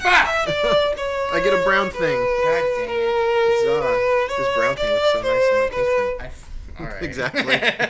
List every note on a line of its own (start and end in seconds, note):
0.00 0.24 F#5
0.24 0.46 E5
0.46 0.93 D5
0.97 1.92 C#5
1.93 2.86 B4
2.86 3.81 A#4
3.81 4.28 B4
4.28 4.76 C#5
4.77 5.22 D5
5.22 5.70 C5
5.71 6.19 B4